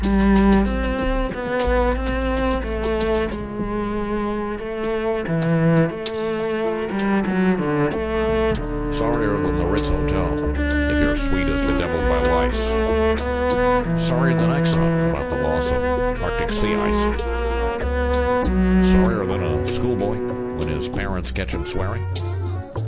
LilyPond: \new Staff \with { instrumentName = "cello" } { \time 4/4 \tempo 4 = 91 g4 c'4 b4 c'4 | a4 gis2 a4 | e4 a4. g8 fis8 d8 | a4 d2. |
d'4 cis'4 b4 a4 | b4 e2 b4~ | b8 ais8 gis4 ais4 b4 | fis4 b,2. | }